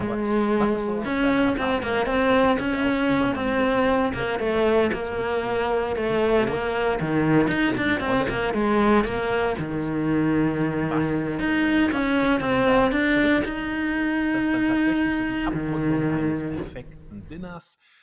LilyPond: \new Staff \with { instrumentName = "cello" } { \time 4/4 \tempo 4 = 116 gis2 cis'4 c'8 ais8 | c'4 cis'4. c'4. | ais8 a4 ais2 a8~ | a8 ais4 dis4 dis'8 d'8 c'8 |
ais8 gis4 ais4 dis4.~ | dis2 dis'4 cis'4 | c'4 d'4 dis'2~ | dis'2 dis2 | }